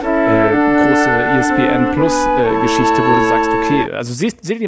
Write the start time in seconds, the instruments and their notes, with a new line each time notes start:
0.00 bassoon C#4, clarinet E4, oboe A4, flute E5
0.49 clarinet D4, bassoon D4, flute F#5
1.48 bassoon C4
1.95 bassoon B3, oboe B4, flute G#5
2.42 bassoon A3, clarinet E4, oboe C#5, flute A5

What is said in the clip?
äh, große ESPN Plus äh, Geschichte, wo du sagst, okay, also sieh, sieh dir die